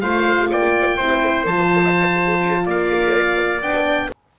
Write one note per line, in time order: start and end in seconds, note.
0.00 0.50 A3
0.00 0.98 F4
0.00 0.50 C5
0.00 0.48 F5
0.50 0.98 A#3
0.50 0.96 D5
0.50 1.46 G5
0.96 1.45 C4
0.96 1.47 E4
0.96 2.65 C5
1.45 2.66 F3
1.45 3.62 F4
1.45 2.67 A5
2.65 3.62 A#3
2.65 4.10 D5
2.65 3.62 F5
3.62 4.10 B3
3.62 4.11 D4
3.62 4.10 G5